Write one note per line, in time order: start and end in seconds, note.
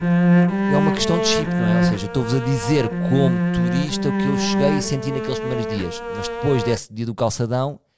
0.00 0.49 F3
0.49 0.96 G3
0.96 1.44 A3
1.45 1.94 F3
1.95 2.90 A#3
2.90 3.87 F3
3.88 4.82 G3
4.82 5.79 A3
5.81 6.77 A#3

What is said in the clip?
é uma questão de chip, não é? Ou seja, eu estou-vos a dizer como turista o que eu cheguei e senti naqueles primeiros dias, mas depois desse dia do calçadão